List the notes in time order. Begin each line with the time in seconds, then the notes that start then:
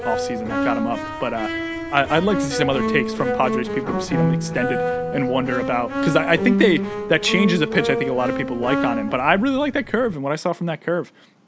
0.00 B3
0.49 C#4
0.92 D#4
1.36 E4
2.06 D#4
2.28 C#4
2.50 B3
2.74 A3
3.20 B3
3.42 A3
3.65 G#3
3.90 F#3
4.11 E3
4.54 B3
5.45 C4
5.89 C#4
6.37 G3
6.82 G#3
7.27 A3
7.77 A#3
8.17 C4
8.65 C#4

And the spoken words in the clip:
offseason that got him up. But uh, I, I'd like to see some other takes from Padres people who've seen him extended and wonder about because I, I think they that changes a pitch. I think a lot of people like on him. But I really like that curve and what I saw from that curve.